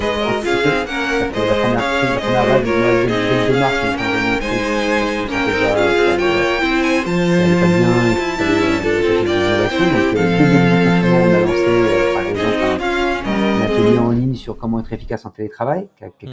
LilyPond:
<<
  \new Staff \with { instrumentName = "violin" } { \time 4/4 \tempo 4 = 136 dis''4 f''4 fis''4 dis''4 | f''4 dis''4 cis''4 dis''4 | f''4 g''4 gis''2 | g''4 f''4 g''4. gis''8 |
a''1~ | a''4 g''2 f''4~ | f''4 c''4 cis''2 | dis''4 f''4 dis''2 | }
  \new Staff \with { instrumentName = "violin" } { \time 4/4 b'8 ais'8 gis'4 ais'4 c''4 | cis''4 c''4 ais'4 gis'4~ | gis'4 ais'4 c''2 | ais'4 gis'4 cis''4 c''4~ |
c''2. e''4 | a'4 d''4 c''8 g'8 a'4~ | a'2 ais'2 | gis'8 fis'8 f'4 ais'4 gis'4 | }
  \new Staff \with { instrumentName = "viola" } { \time 4/4 gis'8 fis'8 f'8 dis'8 cis'4 gis'4~ | gis'4. fis'8 f'4 dis'4 | cis'2 dis'2 | cis'8 dis'8 f'2 e'4 |
f'2. e'4 | f'2 e'4 c'4~ | c'4 f'2. | dis'4 cis'2 c'4 | }
  \new Staff \with { instrumentName = "cello" } { \time 4/4 gis4 cis'8 c'8 ais4 gis4 | cis'4 gis4 ais4 c'4 | cis'4 ais4 gis2 | ais8 c'8 cis'8 c'8 ais4 c'4 |
f2 f'8 e'8 d'8 cis'8 | d'8 c'8 ais4 c'4 f4~ | f2 ais2 | c'4 cis'4 g4 gis4 | }
>>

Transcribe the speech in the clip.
anticipé. C'est-à-dire que la première crise, la première vague, moi, dès, le 2 mars, on était en réunion de crise parce qu'on sentait déjà que ça allait, ça allait pas bien et qu'il fallait euh, chercher des innovations. Donc, euh, dès le début du confinement, on a lancé, euh, par exemple, un, un, atelier en ligne sur comment être efficace en télétravail, qui a, qui mmh.